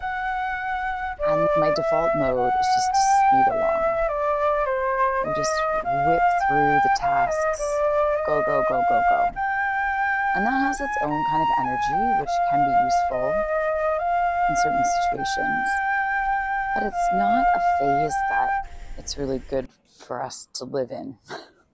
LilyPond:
\new Staff \with { instrumentName = "flute" } { \time 4/4 \tempo 4 = 103 fis''2 d''4 e''4 | fis''4 g''4 e''4 d''4 | c''4 dis''4 f''4 g''4 | f''8 dis''8 d''4 dis''4 f''4 |
g''2~ g''8 gis''8 ais''4 | gis''8 g''8 f''4. dis''4. | f''2 g''2~ | g''4 f''2 g''4 | }